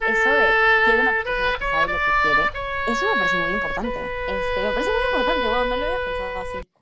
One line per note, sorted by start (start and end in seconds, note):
0.00 1.25 A4
1.25 1.56 B4
1.60 1.87 C#5
1.87 2.50 D5
2.53 3.80 C#5
3.82 6.63 B4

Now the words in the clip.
Eso de quiero una persona que sabe lo que quiere. Eso me parece muy importante. Este, me parece muy importante, wow, no lo había pensado así.